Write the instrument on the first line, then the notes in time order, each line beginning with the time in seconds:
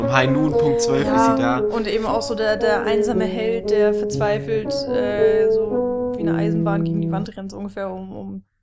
tuba
0.00 C#4
0.24 C4
0.51 A#3
1.04 C4
1.56 G#3
2.07 C#4
2.59 A#3
2.83 G#3
3.13 F#3
3.63 G#3
4.12 C#3
4.64 C#4
4.87 B3
5.17 A3
5.70 B3
6.19 E3